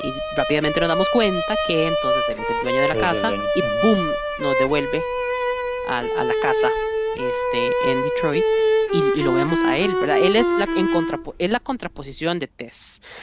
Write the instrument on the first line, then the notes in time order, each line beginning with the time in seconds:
violin
0.00 D#5
0.62 D5
1.19 D#5
1.74 D5
2.37 A#4
2.64 C5
2.94 D5
4.39 C5
4.69 B4
6.01 A4
7.17 B4
8.31 A4
8.88 G4
9.19 F4
9.48 E4
9.80 F#4
10.08 G4
10.37 F4
10.66 E4